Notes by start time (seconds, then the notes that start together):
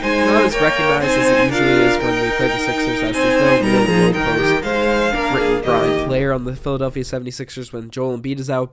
0.00 G#3 D#4 C5 G#5
0.49 A#3 A#4 C#5 G5
1.00 C4 D#4 C5 G#5
1.48 D4 F4 A#4 F5
2.00 D#4 G5
3.13 C4 C5 G#5
3.60 G3 A#4 A#5
3.87 F3 G#4
4.13 D#3 A#4 G5
4.36 G4
4.62 G#3 C5 F5
5.11 A#3 D4 A#4
5.37 G#4
5.63 D#3 A#3 G4 D#5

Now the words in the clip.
not as recognized as it usually is when we play the Sixers, as there's no real low post grit and grind player on the Philadelphia 76ers when Joel Embiid is out.